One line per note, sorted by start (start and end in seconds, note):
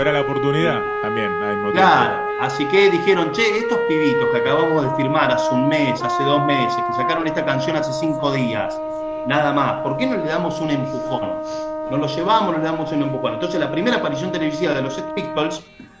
0.01 3.59 G#4
3.59 4.79 A#4
4.82 5.99 D#4
5.99 7.19 F4
7.21 15.60 D#4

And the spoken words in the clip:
era la oportunidad también. claro, así que dijeron, che, estos pibitos que acabamos de firmar hace un mes, hace dos meses, que sacaron esta canción hace cinco días, nada más, ¿por qué no le damos un empujón? Nos lo llevamos, no le damos un empujón. Entonces la primera aparición televisiva de los Sex Pistols